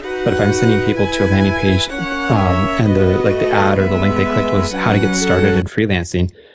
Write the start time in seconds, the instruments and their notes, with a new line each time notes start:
0.00 cello D#4, viola F#4, violin B4 F#5
0.94 viola E4, cello E4, violin G#5
1.89 cello A#3, viola C#4, violin C#5 F#5
2.36 violin E5
2.81 cello B3, viola F#4, violin B4 D#5
3.28 cello A3
3.77 cello G#3, viola B3, violin E5
4.70 cello F#3, viola C#4, violin F#5
5.19 violin A4